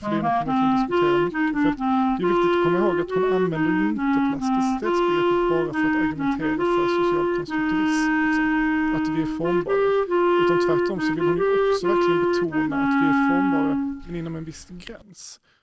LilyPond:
\new Staff \with { instrumentName = "clarinet" } { \time 4/4 \tempo 4 = 137 gis8 ais8 c'4 f'4 dis'8 d'8 | c'4 f'2 fis'4 | dis'4 cis'4 c'4 f'4~ | f'4 dis'4 cis'8 dis'8 f'4~ |
f'4 dis'2.~ | dis'4. f'8 g'4 f'4~ | f'4 dis'8 f'8 g'4 f'4~ | f'8 dis'8 cis'2. | }